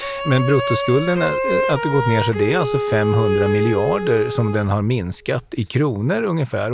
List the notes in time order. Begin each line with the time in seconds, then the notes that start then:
0.00 C#5
1.15 C5
1.73 A#4
2.33 G#4